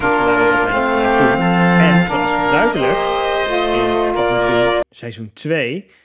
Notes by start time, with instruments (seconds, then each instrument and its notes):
0.00 cello A#3, saxophone D4, oboe F4, violin A#4
0.68 cello A3, saxophone C4, violin F5
1.02 oboe G4
1.38 cello F3, oboe A4
2.06 cello A#3, saxophone D4, oboe A#4
2.73 saxophone G4, oboe C5, violin D#5
3.45 cello A3, saxophone F4
4.14 cello A#3, oboe A#4, violin D5